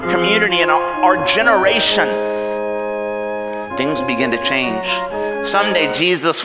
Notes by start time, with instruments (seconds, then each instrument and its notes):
0.00 tuba F3, trombone C4, horn G#4, trumpet F5
0.47 tuba F4, trombone F4, horn C5, trumpet G#5
0.93 tuba D#4, horn C#5
1.18 tuba C#4
1.39 tuba C4, trombone D#4, trumpet G5
1.64 tuba A#3
1.86 tuba G#3, horn C5, trumpet G#5
3.69 tuba C#4, trombone F4, horn C#5
3.96 tuba C4
4.18 tuba A#3
4.42 tuba C#4
4.61 tuba F#3, trombone F#4, trumpet A#5
4.86 trombone F4
5.10 tuba G#3, trombone D#4, trumpet G#5
5.33 trombone C#4
5.52 trombone D#4, horn C5
5.79 trumpet F#5